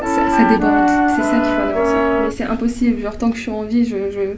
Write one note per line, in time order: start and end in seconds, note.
0.00 0.57 C#4
0.00 0.58 E4
0.00 0.30 A4
0.00 0.59 A5
0.30 0.59 G4
0.57 1.14 D4
0.57 1.75 D4
0.57 1.17 F#4
0.57 1.16 F#5
1.16 1.73 G#3
1.16 1.74 B4
1.16 2.32 E5
1.73 2.30 A#3
1.73 2.33 C#4
1.73 2.32 C#5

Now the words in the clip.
Ça, déborde. C'est ça qu'il faut anéantir. Mais c'est impossible. Genre, tant que je suis en vie, je,